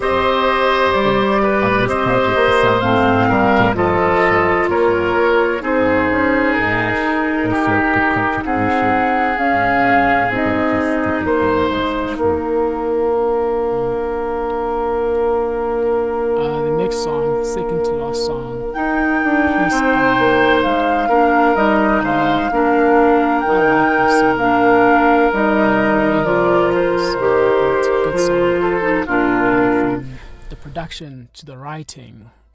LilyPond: <<
  \new Staff \with { instrumentName = "flute" } { \time 4/4 \tempo 4 = 64 dis''4 d''4 dis''4 f''4 | dis''4 cis''4 c''4 ais'4~ | ais'4 fis''4 f''4 dis''4 | f''1~ |
f''1 | g''2 f''4 dis''8 f''8~ | f''4 g''4 f''4 dis''4 | d''8 c''2~ c''8 ais'4 | }
  \new Staff \with { instrumentName = "oboe" } { \time 4/4 c''4. b'8 c''4. ais'8 | a'4 ais'4 gis'2 | g'4 gis'2. | c''4 ais'2.~ |
ais'1~ | ais'4 c''4. ais'4 c''8 | ais'1~ | ais'2~ ais'8 a'8 f'4 | }
  \new Staff \with { instrumentName = "clarinet" } { \time 4/4 g'2. c'4 | f'2 dis'2~ | dis'2 cis'4 dis'4~ | dis'2 d'2~ |
d'1 | dis'2~ dis'8 d'8 dis'4 | d'4 dis'4 d'4 dis'4 | f'4 g'4 f'8. dis'16 d'4 | }
  \new Staff \with { instrumentName = "bassoon" } { \time 4/4 c'4 g4 c'8 ais8 a8 g8 | f4 ais4 c'8 cis'8 dis'4~ | dis'4 c'4 cis'4 c'4 | ais8 gis8 ais2.~ |
ais1 | dis'8 d'8 c'8 ais8 gis8 ais8 g8 gis8 | ais4 dis4 ais4 g4 | f4 dis4 f4 ais,4 | }
>>